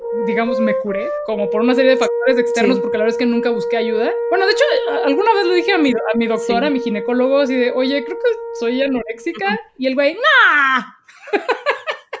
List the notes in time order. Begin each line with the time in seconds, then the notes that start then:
0.00 A#4
0.43 C5
0.87 D5
1.31 A#4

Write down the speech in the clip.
digamos, me curé, como por una serie de factores externos, porque la verdad es que nunca busqué ayuda. Bueno, de hecho, alguna vez le dije a mi, a mi doctora, a mi ginecólogo, así de, oye, creo que soy anoréxica. Y el güey, ¡nah!